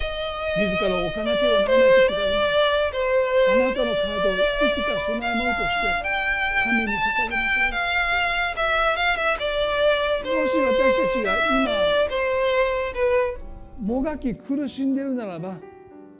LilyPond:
\new Staff \with { instrumentName = "violin" } { \time 4/4 \tempo 4 = 144 dis''2. d''4 | c''4 d''2 c''4~ | c''4 d''2.~ | d''8 f''2 g''4.~ |
g''8 a''4 g''4 f''4.~ | f''8 e''4 f''8 e''8 d''4.~ | d''8 c''2~ c''8 e''4 | d''4 c''2 b'4 | }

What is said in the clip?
自らを置かなければならない時があります。あなたの体を生きた供え物として神に捧げなさい。もし私たちが今もがき苦しんでいるならば